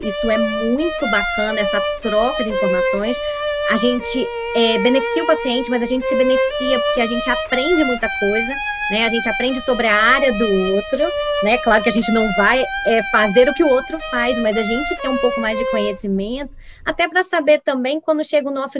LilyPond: \new Staff \with { instrumentName = "violin" } { \time 4/4 \tempo 4 = 120 d''4. dis''8 f''4 d''4 | dis''4 c''4 d''2 | ais'1 | c''4 d''4 dis''4 f''4 |
g''4 gis''4 g''4 dis''4~ | dis''2 d''4 dis''4 | f''4 g''2. | dis''4 f''4 cis''4 c''4 | }